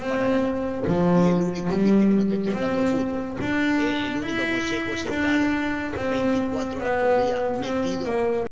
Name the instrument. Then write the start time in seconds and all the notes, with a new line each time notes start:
double bass
0.00 C4
0.87 F3
1.70 G3
2.53 C4
3.40 D4
4.22 E4
5.09 D4
5.96 C4
6.80 B3
7.63 C4
8.05 A#3